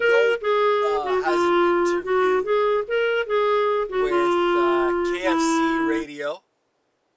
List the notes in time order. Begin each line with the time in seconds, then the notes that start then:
0.00 A#4
0.41 G#4
1.02 F#4
1.24 F4
2.03 F#4
2.43 G#4
2.87 A#4
3.26 G#4
3.89 F#4
4.08 F4
5.22 E4